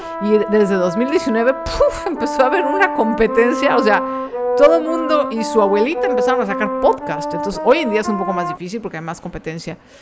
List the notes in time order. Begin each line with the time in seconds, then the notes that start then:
0.00 E4
2.16 D4
3.23 C4
4.30 B3
4.84 C4
5.35 D4
5.93 B3
6.46 C4
6.98 D4
7.53 D#4
8.03 F4